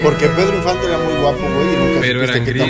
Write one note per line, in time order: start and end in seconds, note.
0.00 0.67 E3
0.00 0.68 G#4
0.00 1.36 B4
0.00 0.67 E5
0.68 1.37 B3
0.68 1.70 F#4
0.68 1.35 D#5
1.35 2.04 F#3
1.35 2.04 A#4
1.35 2.03 C#5
1.72 2.04 E4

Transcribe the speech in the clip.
Porque eso Pedro Infante era muy guapo, güey, y nunca Pero supiste eran que gris,